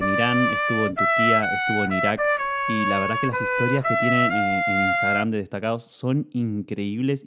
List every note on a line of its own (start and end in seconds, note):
0.00 0.94 D5
0.96 1.42 E5
1.42 1.89 F#5
1.90 2.13 E5
2.17 2.37 D5
2.37 3.31 C#5
3.31 3.79 B4
3.83 4.30 E5
4.30 5.24 F5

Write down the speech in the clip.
en Irán, estuvo en Turquía, estuvo en Irak. Y la verdad que las historias que tiene eh, en Instagram de destacados son increíbles,